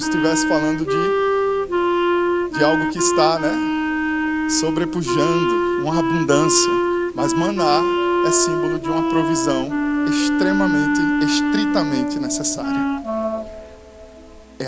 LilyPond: \new Staff \with { instrumentName = "clarinet" } { \time 4/4 \tempo 4 = 143 dis'2 g'2 | f'2 dis'4 f'4 | dis'1 | f'2 e'4 f'4~ |
f'4 e'4 f'2~ | f'4 e'2 d'4~ | d'1~ | d'2 cis'4 a4 | }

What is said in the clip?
se estivesse falando de, de algo que está, né? sobrepujando, uma abundância. Mas maná é símbolo de uma provisão extremamente, estritamente necessária. É